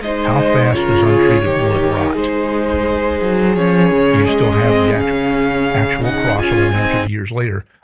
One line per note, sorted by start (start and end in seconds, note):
0.00 0.71 G#3
0.00 0.73 D#4
0.00 0.74 C5
0.00 0.70 D#5
0.70 1.44 C#3
0.70 1.44 F4
0.70 1.07 A#4
0.70 2.11 C#5
1.07 1.43 G#4
1.43 2.15 D#3
1.43 3.55 D#4
1.43 2.12 G4
2.12 3.21 G#3
2.12 7.06 G#4
2.12 3.55 C5
3.21 3.56 F#3
3.55 3.91 F3
3.55 4.60 C#4
3.55 4.25 C#5
3.91 4.26 C#3
4.25 4.96 G#3
4.25 4.95 D#5
4.60 4.92 C4
4.92 6.38 C#3
4.92 5.98 C#4
4.99 6.03 F5
6.01 6.37 D#4
6.01 6.38 F#5
6.38 6.72 C#4
6.38 6.74 F4
6.38 7.07 G#5
6.72 7.07 C4
6.72 7.07 D#4